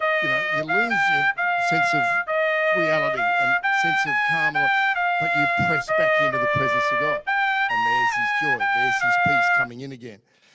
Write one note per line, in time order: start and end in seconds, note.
0.00 0.66 D#5
0.68 0.89 F5
0.89 1.34 G5
1.37 2.27 F5
2.27 3.16 D#5
3.16 3.61 F5
3.63 4.06 G5
4.06 4.51 G#5
4.54 4.95 G5
4.95 5.85 F5
5.87 6.31 D#5
6.31 7.21 D5
7.26 7.69 G5
7.69 8.12 A#5
8.12 8.57 G#5
8.59 9.00 G5
9.00 9.68 F5